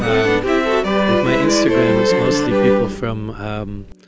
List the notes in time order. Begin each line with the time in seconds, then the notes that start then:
0.00 A3 C4 A4 F#5
0.23 B3 D4
0.42 C4 E4 G4 E5
0.64 F#4 A4
0.83 G3 G4 B4 D5
1.08 F4
1.24 G#3 E4 E5
1.47 D5
1.67 A3 A4 C5
1.86 G3
2.10 F#3 D4
2.29 D3
2.48 G3 G4 B4